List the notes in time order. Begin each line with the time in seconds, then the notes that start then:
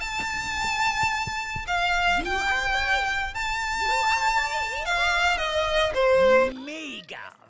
0.00 A5
1.67 F5
2.24 G5
3.34 A5
4.85 F5
5.37 D#5
5.94 C5